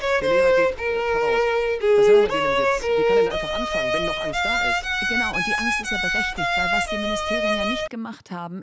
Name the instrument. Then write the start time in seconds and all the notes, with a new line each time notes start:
violin
0.00 C#5
0.21 C5
0.77 A#4
1.80 G#4
2.29 C#5
2.82 A#4
3.30 D#5
4.32 F5
4.82 F#5
5.33 G#5
5.83 F#5
6.37 F5
6.86 D#5